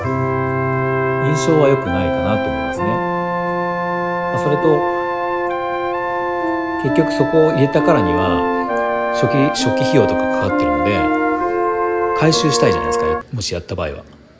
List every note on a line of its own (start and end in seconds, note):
0.00 1.85 C3
0.00 2.73 E4
0.00 1.86 G4
0.00 1.85 C5
1.85 2.76 C4
1.85 6.83 C5
1.85 2.76 G5
2.76 4.58 F3
2.76 6.86 F4
2.76 5.49 A5
4.61 6.39 F4
5.49 5.93 G5
5.93 8.65 A5
6.39 6.85 E4
6.83 7.29 D4
6.83 7.76 E4
6.83 7.74 E5
7.29 7.75 C#4
7.76 8.21 D4
7.76 9.58 F4
7.76 8.66 A4
8.25 8.67 C4
8.66 9.58 A#3
8.66 9.57 D5
8.66 10.47 G5
9.57 10.49 C4
9.57 10.48 D#4
9.57 10.94 C5
10.47 10.92 D4
10.47 13.21 F4
10.47 11.38 F5
10.92 11.38 D#4
10.92 11.40 A#4
11.39 12.30 F4
11.39 12.30 A4
11.39 12.30 C5
12.30 13.21 A#3
12.30 13.20 A#4
12.30 13.21 C#5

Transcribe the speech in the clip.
印象は良くないかなと思いますね。まあ、それと結局そこを入れたからには初期初期費用とかかかってるので回収したいじゃないですかもしやった場合は、